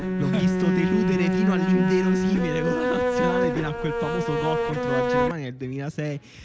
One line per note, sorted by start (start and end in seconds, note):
0.00 2.35 F#3
2.37 3.55 B3
3.59 4.74 A#3
4.74 5.31 B3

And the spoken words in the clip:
l'ho visto deludere fino all'inverosimile con la nazionale fino a quel famoso gol contro la Germania nel 2006